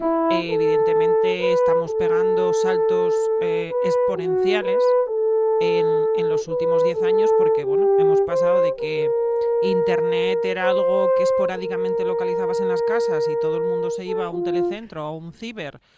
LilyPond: \new Staff \with { instrumentName = "horn" } { \time 4/4 \tempo 4 = 130 e'4 a'2 b'4 | a'1 | b'4 fis'4 b'4 a'4~ | a'2 b'4 a'4~ |
a'8 g'4. c''4 ais'4~ | ais'2. c''4~ | c''4 ais'2.~ | ais'2~ ais'8 a'8 f'4 | }